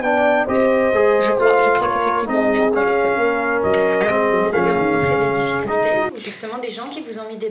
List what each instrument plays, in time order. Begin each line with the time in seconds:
0.00 tuba B3, trombone D4, horn D5, trumpet G5
0.45 tuba C4, trombone G4, horn C5, trumpet D#5
0.92 tuba G#3, trombone G#4
1.38 tuba A3, trombone F4, trumpet F5
1.81 tuba A#3, horn A#4, trumpet C#5
2.25 tuba C4, trombone D#4, horn G#4, trumpet D#5
2.73 tuba C#4, trombone C#4, trumpet F5
3.17 tuba A#3, horn A#4
3.63 tuba F#3, trumpet D#5
4.07 tuba G#3, trombone C4, horn G#4
4.30 tuba F#3
4.52 tuba F3, trombone C#4, trumpet F5
4.76 tuba D#3
5.02 tuba C#3
5.62 tuba G#3, trombone D#4, trumpet D#5
5.92 horn F#4